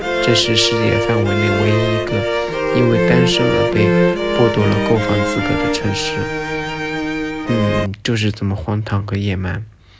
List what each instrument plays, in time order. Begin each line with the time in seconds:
0.00 cello A3, viola F4, violin C5 F5
0.42 cello A#3, violin A#4 D5
1.24 cello A3, violin C5 F5
1.65 violin D#5
2.06 cello A#3, violin A#4 D5
2.49 cello D#3, viola G4, violin C5
2.90 cello F3, viola F4, violin A4
3.31 cello A#3, violin A#4 D5
3.71 cello F3, violin A4 C5
4.12 cello G#3, violin A#4 D5
4.56 cello G3, viola D#4, violin D#5
4.95 cello G#3, violin C5 F5
5.37 cello A#3, viola D4, violin A#4
5.80 cello D#3, viola D#4, violin G5
7.46 cello G#3, violin C5 D#5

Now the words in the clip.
这是世界范围内唯一一个因为单身而被剥夺了购房资格的城市。嗯，就是这么荒唐和野蛮。